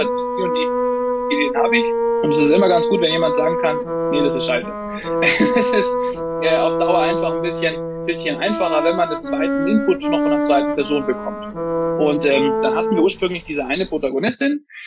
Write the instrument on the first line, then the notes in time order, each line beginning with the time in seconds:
bassoon
0.00 B3
1.53 A#3
3.08 B3
3.84 E3
4.61 G#3
5.02 E3
5.36 B3
6.13 E3
8.44 E4
9.22 C#4
10.01 D4
10.78 G#3
11.53 E3
12.30 A3